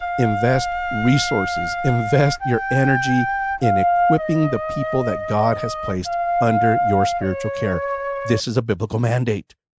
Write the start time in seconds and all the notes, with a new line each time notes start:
0.00 F5
2.39 G5
3.60 F5
4.17 D#5
6.04 F5
7.21 C#5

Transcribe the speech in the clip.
invest resources, invest your energy in equipping the people that God has placed under your spiritual care. This is a biblical mandate.